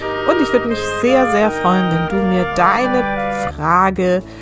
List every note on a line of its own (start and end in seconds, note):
0.00 0.68 D#4
0.00 0.70 G4
0.00 0.69 A#4
0.00 1.05 D#5
0.69 1.41 G#3
0.69 1.39 G#4
0.69 1.04 C5
1.06 1.41 D5
1.06 1.40 F5
1.39 2.11 D#4
1.39 2.80 A#4
1.39 2.11 D#5
1.39 2.09 G5
2.09 2.46 A#3
2.09 3.51 D5
2.09 2.80 F5
2.50 2.79 G#3
2.79 3.50 G3
2.79 3.51 B4
2.79 3.16 G5
3.16 3.51 F5